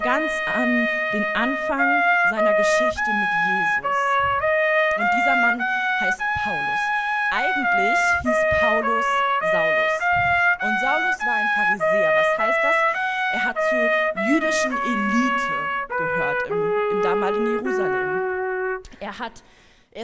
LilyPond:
\new Staff \with { instrumentName = "trumpet" } { \time 4/4 \tempo 4 = 102 dis''2. f''4 | dis''4 gis''4. cis''4 dis''8~ | dis''8 f''4 fis''4 gis''4.~ | gis''8 fis''8 f''4 dis''4 cis''4 |
dis''4 f''4 fis''4 gis''4 | dis''4 e''4 fis''4 dis''4 | e''8 dis''8 cis''2 b'4 | gis'2 fis'2 | }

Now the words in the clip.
ganz an den Anfang seiner Geschichte mit Jesus. Und dieser Mann heißt Paulus. Eigentlich hieß Paulus Saulus. Und Saulus war ein Pharisäer. Was heißt das? Er hat zur jüdischen Elite gehört im, im damaligen Jerusalem. Er, hat, er